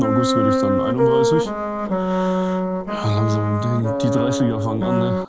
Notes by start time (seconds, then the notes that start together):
0.00 C4
0.97 A#3
1.44 G#3
1.89 F#3
2.86 G#3
3.81 C#3
4.80 F#3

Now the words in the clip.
August werde ich dann 31. Ja, langsam die die 30er fangen an, ne?